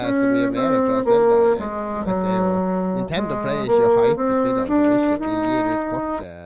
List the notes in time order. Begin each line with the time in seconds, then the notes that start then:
0.00 C#4
0.55 C4
1.04 A#3
1.59 G#3
2.05 F#3
3.16 G#3
3.66 A#3
4.16 C4
4.67 D4
5.19 D#4